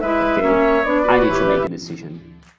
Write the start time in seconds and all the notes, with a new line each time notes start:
0.00 G#3 E4 B4 E5
0.41 A#3 C#4 C#5
0.84 B3 D4 D5
1.02 F#4 B4
1.24 E3 G4 C#5
1.47 D5
1.59 E5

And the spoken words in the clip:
ok? I need to make a decision.